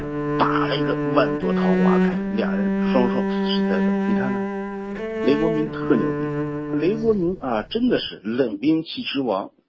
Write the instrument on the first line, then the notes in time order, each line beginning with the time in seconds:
cello
0.00 D3
1.41 F#3
2.13 G3
4.97 A3
5.66 D3